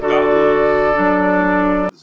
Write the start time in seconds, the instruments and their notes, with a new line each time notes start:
0.00 bassoon D3, clarinet F#4, oboe A4, flute D5
0.92 bassoon F#3, clarinet D4